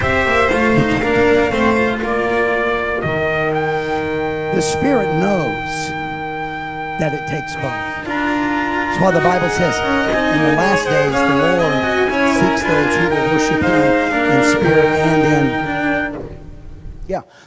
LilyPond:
<<
  \new Staff \with { instrumentName = "trumpet" } { \time 4/4 \tempo 4 = 119 e''4 f''2. | d''2 dis''4 g''4~ | g''1~ | g''1 |
ais''2 fis''2 | gis''4. fis''8 f''8 fis''8 gis''4~ | gis''2 g''4 f''4~ | f''4 g''2. | }
  \new Staff \with { instrumentName = "violin" } { \time 4/4 c''2 ais'4 c''4 | ais'1~ | ais'1~ | ais'1~ |
ais'2. dis''4~ | dis''4 cis''8 c''8 cis''4 dis''4 | cis''8 ais'8 b'8 ais'4. c''4 | ais'1 | }
  \new Staff \with { instrumentName = "cello" } { \time 4/4 g'4 f'8 dis'8 d'4 c'8 f'8~ | f'2 dis'2~ | dis'1~ | dis'1 |
f'2 fis'8 gis'8 ais'4 | dis'4 gis'2~ gis'8 fis'8 | e'4 f'4 dis'2 | d'4 dis'2 d'4 | }
  \new Staff \with { instrumentName = "double bass" } { \time 4/4 c'8 ais8 a4 ais4 a4 | ais2 dis2~ | dis1~ | dis2. dis'4 |
d'2 dis'4. cis'8 | c'8 ais8 gis4 cis'4 c'4 | cis'4 d'4 dis'4 gis4 | ais4 dis2. | }
>>